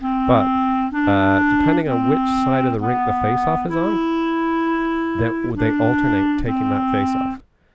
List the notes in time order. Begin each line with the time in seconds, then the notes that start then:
0.00 C4
0.91 D4
1.84 C4
2.79 B3
3.68 E4
5.54 D4
6.44 C4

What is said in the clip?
But uh, depending on which side of the rink the face-off is on, that w- they alternate taking that face-off.